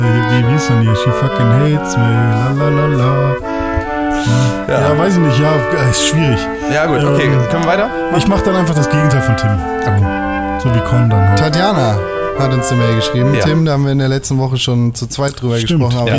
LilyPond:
<<
  \new Staff \with { instrumentName = "flute" } { \time 4/4 \tempo 4 = 141 fis''2 d''4 e''4 | fis''2 cis''4 d''4 | e''4 fis''4 e''2 | d''2~ d''8 e''4 fis''8~ |
fis''8 d''2 g''4 c''8~ | c''8 d''4 e''4 fis''4 g''8~ | g''4 e''4 f''4 e''4 | d''4 e''8 f''8 d''2 | }
  \new Staff \with { instrumentName = "oboe" } { \time 4/4 b'4 cis''4 b'2 | ais'4 b'4 cis''4 b'4 | a'2 b'4 a'4~ | a'1~ |
a'8 b'2. a'8~ | a'8 g'2 a'4 b'8 | c''8 b'4. a'4 g'8 a'8 | b'4 c''2 b'4 | }
  \new Staff \with { instrumentName = "clarinet" } { \time 4/4 dis'4 cis'4 fis'4 g'4 | cis'2 fis'2 | e'4 d'2 cis'4 | fis'2~ fis'8 cis'4 d'8 |
e'8 fis'4 b4 e'4.~ | e'8 d'4 c'2 d'8~ | d'4 e'8 d'8 c'8 d'8 e'8 f'8 | g'2 a'4 g'8 f'8 | }
  \new Staff \with { instrumentName = "bassoon" } { \time 4/4 b4 ais4 b8 a8 g4 | fis4 gis4 ais4 b4 | cis'4 d'4 g4 a4 | d2 d'8 a4 d'8 |
cis'8 b8 a8 g8 fis8 e4 a8~ | a8 b4 c'4 a4 g8~ | g4 gis4 a8 b8 c'8 f8~ | f8 e8 d8 c8 f8 d8 g4 | }
>>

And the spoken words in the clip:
Äh, wie, wie hieß denn hier? She fucking hates me, la la la la. Ne? Ja. Ja. weiß ich nicht, ja, äh, ist schwierig. Ja gut, okay. Ähm, Können wir weiter? Ich mache dann einfach das Gegenteil von Tim. So, Okay. so wie Con dann halt. Tatjana hat uns eine Mail geschrieben. Ja. Tim, da haben wir in der letzten Woche schon zu zweit drüber Stimmt, gesprochen, aber